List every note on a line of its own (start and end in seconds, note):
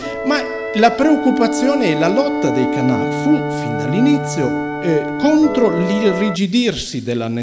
0.00 0.99 C#4
0.00 0.96 E4
0.00 5.40 A4
0.00 0.98 E5
0.96 6.36 D4
0.96 2.94 D4
0.96 5.40 F#5
2.94 4.41 D3
4.42 5.40 D4
5.40 6.36 G#3
5.40 6.36 B4
5.40 6.36 E5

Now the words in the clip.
Ma la preoccupazione e la lotta dei Kanak fu, fin dall'inizio, eh, contro l'irrigidirsi della